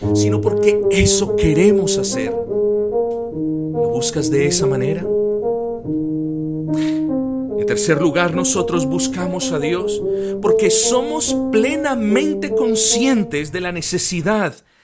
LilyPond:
\new Staff \with { instrumentName = "tuba" } { \time 4/4 \tempo 4 = 144 gis,4 gis4 g4 gis4 | g4 c'8 ais8 gis4 ais4 | dis4 ais4 dis8 f8 g4 | gis4 ais4 dis2 |
dis'4 c'4 gis4 cis'4 | c'8 ais8 c'4 cis'8 c'8 ais8 gis8 | g4 a4 ais4 c'4 | cis'4 g4 a4 ais4 | }